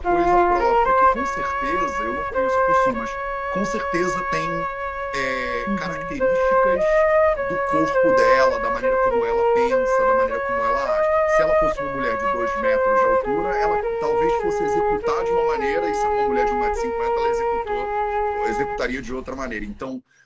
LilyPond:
\new Staff \with { instrumentName = "flute" } { \time 4/4 \tempo 4 = 102 f'4 ais'8 c''8 cis''2 | c''4 cis''2.~ | cis''2~ cis''8 c''4 dis''8~ | dis''8 cis''4 c''4 cis''8 c''8 ais'8~ |
ais'8 c''4 cis''4 dis''4. | cis''4. c''4 gis'4 ais'8~ | ais'8 gis'4 ais'4 gis'4.~ | gis'8 ais'4. gis'2 | }